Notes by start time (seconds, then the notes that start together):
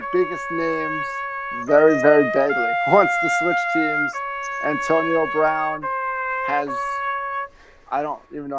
0.00 C#5
1.67 D#5
2.48 F5
4.12 C#5
5.82 C5
6.67 C#5